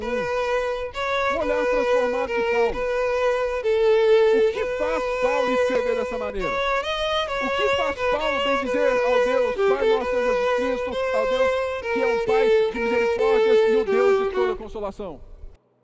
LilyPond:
\new Staff \with { instrumentName = "violin" } { \time 4/4 \tempo 4 = 132 b'2 cis''4 b'4~ | b'4 ais'4 b'2 | a'2 b'2~ | b'2 cis''4 dis''4 |
cis''4. b'8 cis''4 b'4~ | b'4 g'8 a'8 b'2 | c''2 ais'4 a'4 | ais'4 a'4. g'4 fis'8 | }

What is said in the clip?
Um, o olhar transformado de Paulo. O que faz Paulo escrever dessa maneira? O que faz Paulo bem dizer ao Deus, Pai nosso Deus Jesus Cristo, ao Deus que é um Pai de misericórdias e o Deus de toda consolação?